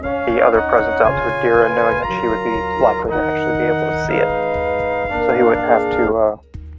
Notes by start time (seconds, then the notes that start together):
0.00 C#4 C#5 F5
0.53 D#4 F#5
1.04 C#3 F4 G#5
1.55 B4
2.03 F#3 A#4 A#5
3.08 D#3 D#4 F#5
4.09 G#3 B4 F5
5.09 A#3 D4 A#4
5.63 G#4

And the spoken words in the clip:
the other presents out to Adira, knowing that she would be likely to actually be able to see it, so he wouldn't have to uh,